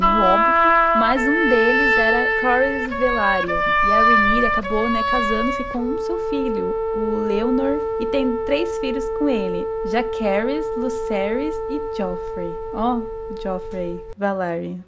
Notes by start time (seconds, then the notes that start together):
0.00 E4
1.15 A4
2.90 C#5
3.47 D5
4.63 C#5
5.77 A4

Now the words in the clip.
meio óbvio mas um deles era Corys Velaryon. E a Rhaenyra acabou, né, casando-se com seu filho, o Leonor, e tem três filhos com ele, Jacaerys, Lucerys e Joffrey. Ó, oh, Joffrey Velaryon.